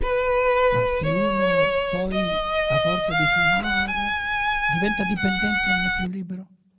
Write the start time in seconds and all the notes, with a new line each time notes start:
0.02 B4
1.03 C#5
2.11 D#5
3.10 F5
3.63 F#5
3.87 G#5
5.16 F#5